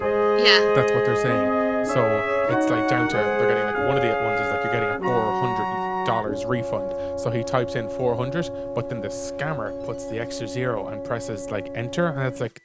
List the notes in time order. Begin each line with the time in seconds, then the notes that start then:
0.00 G#3 G#4 C5 D#5
1.26 C4 D#5
1.86 C#4 C#5 E5
2.47 D#4 F#4 F#5
2.96 A#4
3.10 G#3 G#4 C5
3.73 C#4 C#5 F5
4.98 F#3 F#4 A#5
6.24 C#4 F4 G#5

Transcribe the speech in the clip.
yeah, That's what they're saying. So it's like down to they're getting like one of the ones is like you're getting a four hundred dollars refund. So he types in four hundred, but then the scammer puts the extra zero and presses like enter, and it's like